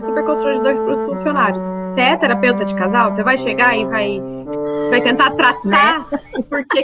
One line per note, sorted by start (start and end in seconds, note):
0.00 1.09 A3
1.09 2.20 F#3
2.21 3.32 G3
3.34 4.44 C3
4.44 5.55 D3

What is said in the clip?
super constrangedor para os funcionários. Você é terapeuta de casal? Você vai chegar e vai, vai tentar tratar né? o porquê